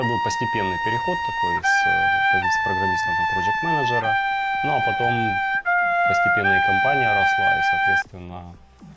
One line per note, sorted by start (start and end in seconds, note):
0.00 1.60 A#5
1.63 2.42 G5
2.42 4.02 A5
4.03 5.63 G5
5.64 6.43 F5
6.43 8.02 G5